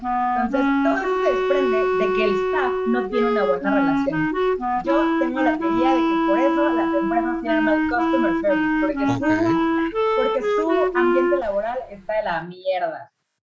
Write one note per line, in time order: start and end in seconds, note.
0.00 0.48 B3
0.48 0.98 C#4
1.00 3.09 F#4
3.09 3.59 G#4
3.60 4.09 C#4
4.09 4.32 D#4
4.32 4.57 F#4
4.57 4.82 B3
4.84 5.32 E4
5.32 5.56 D#4
5.58 7.43 E4
7.43 7.93 D#4
7.95 8.44 E4
8.45 8.92 D#4
8.92 9.17 C#4
9.19 9.41 D#4
9.41 9.91 E4
9.91 10.39 A4
10.39 10.64 G#4
10.66 10.90 F#4
10.91 11.41 F4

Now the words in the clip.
Entonces, todo eso se desprende de que el staff no tiene una buena relación. Yo tengo la teoría de que por eso las empresas tienen mal customer service, porque, Ok. su, porque su ambiente laboral está de la mierda.